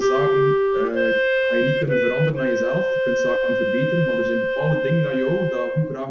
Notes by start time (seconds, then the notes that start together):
0.00 G4
0.94 C5
1.87 B4
2.33 C5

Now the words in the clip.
zaken ga je niet kunnen veranderen aan jezelf. Je kunt zaken verbeteren, maar er zijn bepaalde dingen aan jou, dat hoe graag